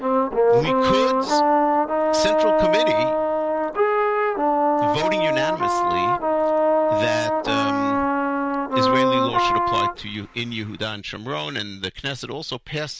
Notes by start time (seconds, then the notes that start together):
0.00 C4
0.33 A#3
0.65 C4
1.28 D4
1.88 D#4
3.75 G#4
4.36 D4
4.98 D#4
5.59 F4
6.21 D#4
7.46 C#4
8.69 C4
9.33 F4